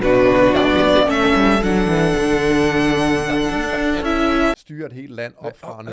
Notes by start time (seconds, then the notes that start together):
0.00 B2 D4 F#4 B4
0.56 B3 D5
1.06 A3 C#4 A4 E5
1.35 G3
1.62 F#3 D4 F#5
1.87 E3
2.17 D3
3.49 D4
4.01 C#4 E4 E5